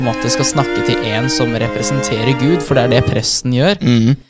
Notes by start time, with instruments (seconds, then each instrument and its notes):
0.00 cello C4, viola D#4, violin C5 G#5
0.52 cello D4, viola F4, violin A#4 F5
1.03 viola D#4, cello D#4, violin G5
1.59 cello G#3, violin C5 F5
2.13 cello A#3, viola D4, violin A#4
2.42 violin G#4
2.67 cello D#3, viola A#3, violin G4 D#5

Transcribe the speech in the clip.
en måte skal snakke til en som representerer Gud, for det er det presten gjør, mm.